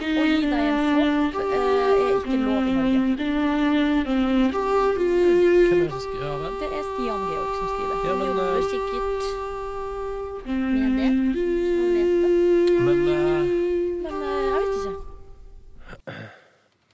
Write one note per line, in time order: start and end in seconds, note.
0.00 0.41 D#4
0.41 1.32 D4
1.33 2.24 G4
2.25 3.16 C4
3.18 4.05 D4
4.05 4.50 C4
4.52 4.96 G4
4.96 5.87 F4
5.90 10.44 G4
10.45 11.34 C4
11.34 14.07 F4
14.10 15.00 G4